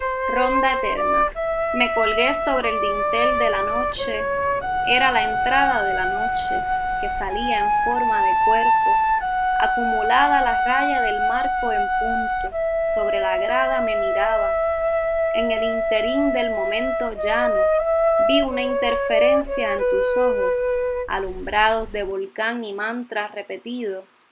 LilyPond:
\new Staff \with { instrumentName = "flute" } { \time 4/4 \tempo 4 = 91 c''4. d''8 e''2 | d''2 cis''4 fis''4~ | fis''2. gis''4 | a''2 fis''2~ |
fis''2. e''4~ | e''1~ | e''2 dis''4 e''4 | cis''4 d''8 cis''8 b'2 | }